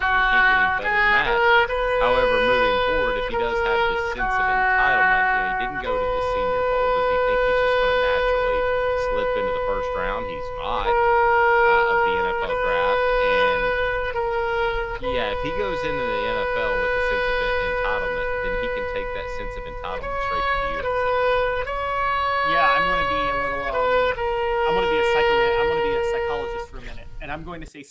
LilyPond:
\new Staff \with { instrumentName = "oboe" } { \time 4/4 \tempo 4 = 72 fis'4 gis'8 ais'8 b'2 | ais'4 fis'2 b'4~ | b'1~ | b'4 ais'2 b'4~ |
b'4 ais'4 b'2~ | b'1 | cis''4 b'4 cis''2~ | cis''8 b'8 ais'2. | }